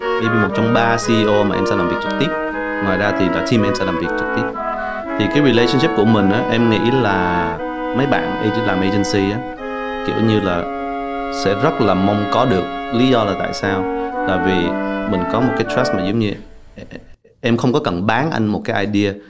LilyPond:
<<
  \new Staff \with { instrumentName = "flute" } { \time 4/4 \tempo 4 = 119 cis''4 dis''2 d''4 | dis''4 b'4 e''4 dis''8 cis''8 | b'4 e''2 fis''4~ | fis''4 gis''4 a''4 fis''4~ |
fis''2. gis''4~ | gis''4 f''2.~ | f''2. fis''4~ | fis''4 e''2 d''4 | }
  \new Staff \with { instrumentName = "oboe" } { \time 4/4 ais'8 f'8 dis'4 b'4 ais'4~ | ais'4 gis'4. ais'8 b'4 | fis'4 e'8 fis'8 gis'4 cis''4 | b'2 cis''4 b'4~ |
b'2. dis''4~ | dis''4 cis''2.~ | cis''1 | fis'4 b'4 a'8 g'8 fis'4 | }
  \new Staff \with { instrumentName = "clarinet" } { \time 4/4 fis'8 gis'8 ais'4 gis'8 fis'8 f'4 | dis'2 e'4 fis'8 e'8 | dis'8 cis'8 b4 e'2 | dis'4 e'2 dis'4~ |
dis'2. gis'4~ | gis'1~ | gis'2. cis'4 | d'2 cis'4 a4 | }
  \new Staff \with { instrumentName = "bassoon" } { \time 4/4 ais8 gis8 g4 gis4 ais8 gis8 | g8 dis8 gis4 cis'4 b4 | a4 gis4 cis'8 b8 a4 | b4 e4 a4 b4~ |
b2. c'4~ | c'4 cis'2.~ | cis'2. ais4 | b8 a8 g4 a4 d4 | }
>>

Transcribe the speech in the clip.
maybe một trong ba CEO mà em sẽ làm việc trực tiếp. Ngoài ra thì là team em sẽ làm việc trực tiếp. Thì cái relationship của mình á em nghĩ là mấy bạn làm agency á kiểu như là sẽ rất là mong có được lý do là tại sao là vì mình có một cái trust mà giống như em không có cần bán anh một cái idea